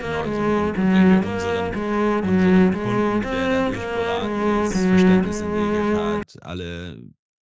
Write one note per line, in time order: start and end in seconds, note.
0.00 0.24 A#3
0.24 0.74 G#3
0.76 1.23 F#3
1.23 1.72 A#3
1.74 2.23 G#3
2.23 2.72 F#3
2.73 3.22 G#3
3.23 3.73 C4
3.75 4.21 A#3
4.21 4.70 G#3
4.74 5.23 F#3
5.23 6.23 G#3